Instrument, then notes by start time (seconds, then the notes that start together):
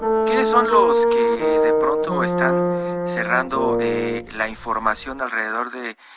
bassoon
0.00 A3
0.68 A#3
1.38 D#3
2.07 F3
3.52 A#2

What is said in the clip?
¿Quiénes son los que de pronto están cerrando eh, la información alrededor de,